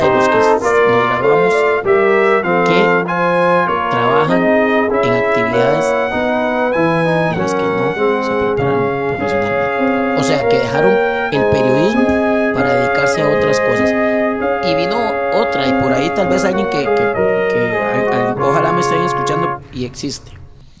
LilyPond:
<<
  \new Staff \with { instrumentName = "trumpet" } { \time 4/4 \tempo 4 = 98 c''4 d''4 f''4 e''4 | f''4 gis''4 cis''4 dis''4 | e''4 fis''2 gis''4 | fis''2 f''2~ |
f''4. g''4 gis''4.~ | gis''8 f''4 dis''2 f''8~ | f''2. fis''8 f''8 | dis''2 cis''2 | }
  \new Staff \with { instrumentName = "horn" } { \time 4/4 g'8 a'8 ais'4 c''8 d''8 ais'4 | a'4 c''4 ais'4 gis'4~ | gis'4 cis''4 b'2 | ais'4 gis'2 cis''4~ |
cis''2~ cis''8 c''4 dis''8~ | dis''8 cis''4 c''4 dis''4 cis''8~ | cis''1~ | cis''4 c''4 gis'2 | }
  \new Staff \with { instrumentName = "trombone" } { \time 4/4 dis'4 f'2 g'4 | c'4 f'2 dis'4 | e'2 dis'4 e'8 dis'8 | cis'4 c'4 cis'4 gis'4~ |
gis'4 ais'4. dis'4 gis'8~ | gis'1~ | gis'2. fis'8 gis'8 | ais'4 gis'8 fis'8 f'2 | }
  \new Staff \with { instrumentName = "tuba" } { \time 4/4 c'4 ais4 a4 g4 | f2 ais4 c'4 | cis'4 ais4 b4 e4 | fis4 gis4 cis4 cis'4 |
c'4 ais4. gis4 c'8~ | c'8 cis'4 gis4 c'4 cis'8~ | cis'4. c'8 cis'8 c'8 ais8 gis8 | fis4 gis4 cis2 | }
>>